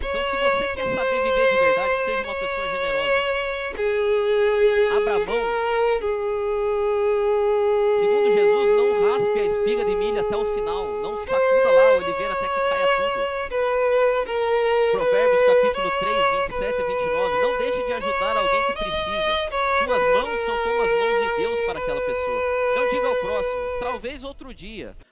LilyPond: \new Staff \with { instrumentName = "violin" } { \time 4/4 \tempo 4 = 80 cis''4 c''2 cis''4~ | cis''4 gis'2 ais'4 | gis'1~ | gis'2. c''4 |
cis''2 b'4 ais'4 | b'4 cis''4 b'2 | cis''4 dis''4 cis''8 b'8 ais'4~ | ais'4 b'2. | }